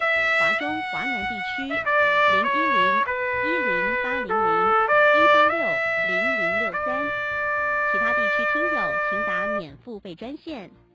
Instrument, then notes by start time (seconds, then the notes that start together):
trumpet
0.00 E5
0.59 F#5
1.69 E5
1.85 D5
2.43 C#5
3.06 B4
4.29 A4
4.88 D5
5.49 E5
6.72 D5